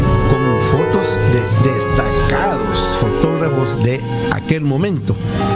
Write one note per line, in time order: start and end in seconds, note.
0.00 0.39 F#3
0.00 1.52 F#4
0.00 1.53 A4
0.00 0.76 C#5
0.39 0.76 E3
0.76 1.49 D#3
0.76 1.53 B4
1.49 2.25 F3
1.49 3.81 C#4
1.49 2.28 C#5
1.56 2.66 G#4
2.29 3.03 F#3
2.29 3.03 A4
2.66 3.42 F#4
3.03 3.78 C#3
3.03 3.79 G#4
3.44 3.82 F4